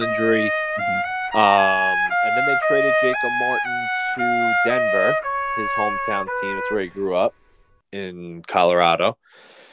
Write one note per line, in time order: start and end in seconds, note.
0.00 0.78 D#5
0.78 1.04 F5
1.04 1.30 F#5
1.31 1.57 A#5
1.57 2.09 G#5
2.09 2.61 F5
2.61 3.13 D#5
3.13 3.65 G#5
3.65 4.17 F#5
4.18 4.69 F5
4.69 5.21 D#5
5.23 6.26 C#5
6.26 6.78 B4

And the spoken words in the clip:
injury. Mm-hmm. Um, and then they traded Jacob Martin to Denver, his hometown team. That's where he grew up in Colorado.